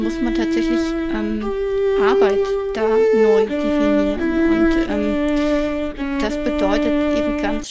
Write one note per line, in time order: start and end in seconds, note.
0.00 1.40 E4
1.40 2.77 G4
2.77 3.47 A4
3.48 4.18 D4
4.19 4.87 E4
4.87 5.92 D4
5.97 6.29 C#4
6.29 7.64 D4